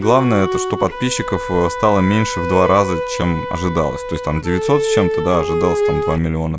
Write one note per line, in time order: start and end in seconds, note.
0.00 0.88 F#4
0.91 4.42 B4
4.42 5.31 A4
5.31 6.18 G#4